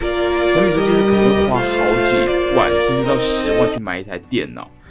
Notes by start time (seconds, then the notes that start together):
0.00 A#3 F4 A#4 D5
0.75 G3 G4 D#5
1.50 A3 F4 C5 F5
2.27 A#3 D5
2.66 A#4
3.03 C4 D#4 D#5
3.42 A4